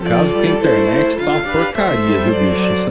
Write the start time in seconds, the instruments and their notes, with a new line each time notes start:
0.00 cello F3, viola F4, violin A4 D5
0.33 cello G3
0.60 cello A3, viola E4, violin C5
1.16 cello D3, viola F4, violin F5
1.43 cello D4, viola G4, violin B4
1.73 cello A3, viola A4, violin C5 E5
2.06 cello G3
2.31 cello F#3, violin D5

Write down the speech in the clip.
casa porque a internet tá uma porcaria, viu, bicho? Isso